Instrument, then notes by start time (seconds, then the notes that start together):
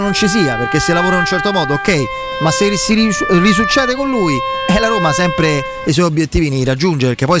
oboe
0.00 G4
1.95 C5
2.96 D5
3.93 C5